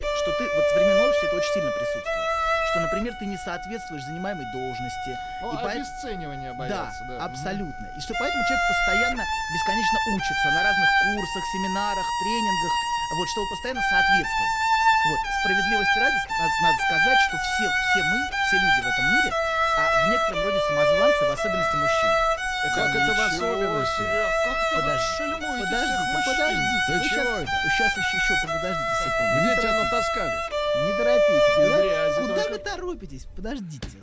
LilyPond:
\new Staff \with { instrumentName = "violin" } { \time 4/4 \tempo 4 = 59 d''2 e''4 fis''4~ | fis''1 | f''4 a''4 g''4 ais''4~ | ais''4. g''8 a''4 g''4 |
a''8 g''8 fis''4 g''8 fis''8 e''4 | d''4 e''4 fis''4 e''4~ | e''4 fis''2 g''8 fis''8 | e''2 d''2 | }